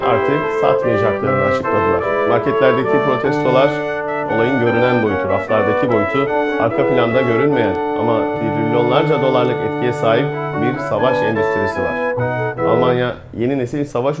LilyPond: <<
  \new Staff \with { instrumentName = "trumpet" } { \time 4/4 \tempo 4 = 148 c''2 d''4 e''4 | c''4 d''4 cis''4 d''4 | fis''2 e''8 fis''4 g''8~ | g''8 fis''8 e''8 d''4 e''4 fis''8~ |
fis''8 e''2 fis''4.~ | fis''1~ | fis''2. gis''4 | a''4 gis''4 fis''4 e''4 | }
  \new Staff \with { instrumentName = "horn" } { \time 4/4 g'4 a'8 c''4 b'8 c''4 | e'4 b'4 a'2~ | a'2.~ a'8 b'8~ | b'8 cis''4 b'4. a'4~ |
a'8 gis'4 a'2~ a'8~ | a'1~ | a'2. b'4 | cis''4 b'4. a'8 gis'4 | }
  \new Staff \with { instrumentName = "trombone" } { \time 4/4 e'2 g'2 | a'4 e'2 a4 | d'1~ | d'8 cis'4 fis'4 e'4 d'8 |
cis'8 b4 cis'4 d'4.~ | d'1~ | d'4. e'8 fis'8 e'8 d'4 | e'2 dis'4 b4 | }
  \new Staff \with { instrumentName = "tuba" } { \time 4/4 c'8 b8 a4 g4 c8 c'8 | b8 a8 gis4 a4 fis4 | d4 d'4. cis'4 b8~ | b8 ais4 b4 cis'4 d'8~ |
d'8 e'4 a4 d'4.~ | d'8 d2.~ d8~ | d2 d'8 cis'8 b4 | a4 b4 b,4 e4 | }
>>